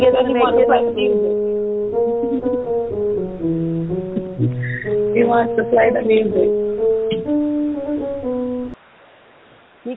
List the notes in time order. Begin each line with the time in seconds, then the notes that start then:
0.00 B3
0.49 A#3
0.94 G#3
1.92 A#3
2.42 B3
2.65 A#3
2.91 G#3
3.15 F#3
3.40 E3
3.89 F#3
4.37 B2
4.84 G#3
5.30 A#3
5.83 B3
6.04 A3
6.29 G#3
6.77 A3
7.25 D4
7.73 C#4
7.85 D4
7.99 C#4
8.23 B3